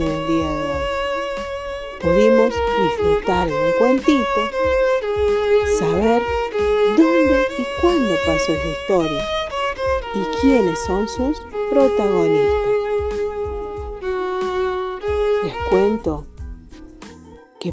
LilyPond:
\new Staff \with { instrumentName = "violin" } { \time 4/4 \tempo 4 = 120 cis''1 | c''4 ais'4 gis'8 ais'8 c''4 | cis''4 c''4 gis'2 | ais'4 gis'4 c''4 cis''4~ |
cis''2 dis''4 cis''8 c''8 | ais'2. gis'4~ | gis'1 | fis'2 gis'4 ais'4 | }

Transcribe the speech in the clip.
en el día de hoy. Pudimos disfrutar de un cuentito, saber dónde y cuándo pasó esa historia y quiénes son sus protagonistas. Les cuento que